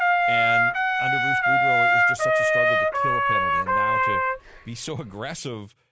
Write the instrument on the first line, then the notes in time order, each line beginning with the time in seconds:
trumpet
0.00 F5
0.74 F#5
1.42 F5
2.19 D#5
2.92 C#5
3.66 C5